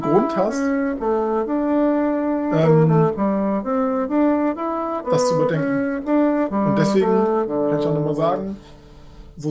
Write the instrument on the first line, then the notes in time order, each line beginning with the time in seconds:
bassoon
0.00 E4
0.47 C#4
0.99 A3
1.46 D4
2.62 A#3
2.87 A3
3.16 G3
3.63 C4
4.08 D4
4.55 E4
5.03 B3
5.52 C#4
6.05 D4
6.50 G3
6.99 A3
7.46 D3